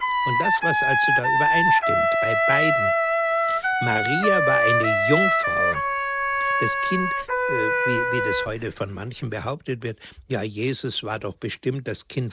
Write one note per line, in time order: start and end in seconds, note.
0.00 0.43 B5
0.43 0.58 A5
0.61 1.21 G#5
1.22 1.82 A5
1.82 3.63 E5
3.63 4.23 F#5
4.23 4.83 D5
4.83 5.43 E5
5.43 5.73 D5
5.74 7.25 C#5
7.28 8.50 B4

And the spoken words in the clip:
Und das, was also da übereinstimmt bei beiden. Maria war eine Jungfrau. Das Kind wie, wie das heute von manchen behauptet wird, ja, Jesus war doch bestimmt das Kind